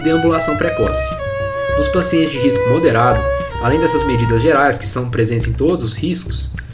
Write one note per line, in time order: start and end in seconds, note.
0.00 0.29 F#5
0.32 0.61 E5
0.61 1.18 D#5
1.18 2.34 C#5
2.34 2.92 B4
2.96 3.50 C#5
3.50 4.66 A#4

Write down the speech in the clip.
deambulação precoce. Nos pacientes de risco moderado, além dessas medidas gerais que são presentes em todos os riscos,